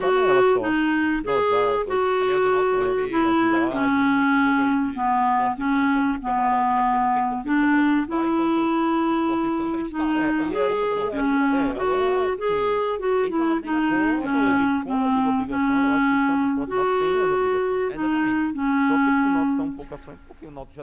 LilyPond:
\new Staff \with { instrumentName = "clarinet" } { \time 4/4 \tempo 4 = 97 fis'4 dis'4 gis'4 fis'4~ | fis'4 e'4 cis'2 | b4 cis'4 b2 | d'4 e'2. |
dis'4 gis'4 cis'4 fis'4 | gis'4 fis'8 e'8 dis'4 cis'4 | c'4 cis'2 fis'4~ | fis'4 dis'4 cis'2 | }